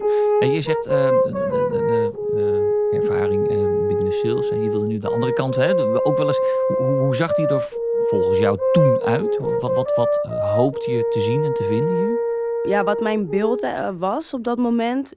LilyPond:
\new Staff \with { instrumentName = "horn" } { \time 4/4 \tempo 4 = 140 gis'4. ais'8 c''4 cis''8 b'8 | ais'4 gis'2.~ | gis'2.~ gis'8. ais'16~ | ais'8. c''2.~ c''16~ |
c''4 d''4 ais'2 | c''4 ais'8 gis'8 ais'8 c''8 d''4 | dis''4 ais'2.~ | ais'2. gis'4 | }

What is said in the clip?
En je zegt de, de, de, de ervaring uh, binnen de sales. En je wilde nu de andere kant. Hè? Ook wel eens, hoe, hoe zag die er volgens jou toen uit? Wat, wat, wat uh, hoopte je te zien en te vinden hier? Ja, wat mijn beeld uh, was op dat moment.